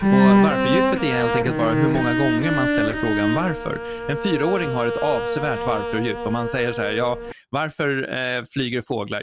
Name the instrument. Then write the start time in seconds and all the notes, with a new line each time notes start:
cello
0.01 G3
0.49 C4
0.96 A#3
1.47 D#3
1.97 D#4
2.41 D4
2.93 D#4
3.41 A#3